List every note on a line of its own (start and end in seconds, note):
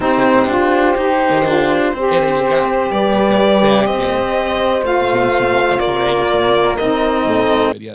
0.00 0.46 C4
0.00 0.48 D#4
0.00 1.94 G4
0.00 2.91 C5
0.47 0.95 D4
0.47 0.97 F4
0.96 1.44 D#4
0.96 1.46 G4
1.46 1.93 D4
1.46 1.94 F4
1.93 2.90 C4
1.93 4.83 G4
1.93 2.91 C5
2.91 3.87 G3
2.91 3.86 B4
2.91 3.86 D5
3.86 4.82 C4
3.86 5.79 C5
3.86 4.83 D#5
4.82 5.78 A3
4.82 6.76 F4
4.82 5.79 F5
5.79 6.77 A#3
5.79 7.25 A#4
5.79 6.75 D5
6.77 7.72 C4
6.77 7.72 D#4
6.77 7.72 D#5
7.26 7.72 A4